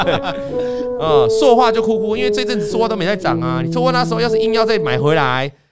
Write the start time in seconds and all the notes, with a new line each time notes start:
0.01 C#4
0.51 B3
1.06 A3
2.15 G#3
2.70 F#3
3.21 E3
4.26 A3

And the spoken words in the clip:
啊，说话就哭哭，因为这阵子说话都没在涨啊。你说话那时候要是硬要再买回来，